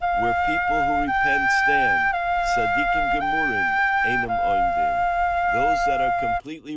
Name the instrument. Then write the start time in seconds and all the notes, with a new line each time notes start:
flute
0.00 F5
1.07 G5
2.12 F5
3.19 G5
4.27 F5